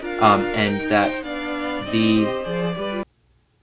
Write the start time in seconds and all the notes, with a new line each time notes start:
0.00 D4 F4 A#4 F5
0.63 D#4 G5
0.95 C5
1.22 B3 D4 D5 F5
1.84 C4 D#4 D#5
2.14 G4 C5
2.44 F3 G#4 D5
2.75 G3 G4 B4
2.91 F4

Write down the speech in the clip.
um, and that the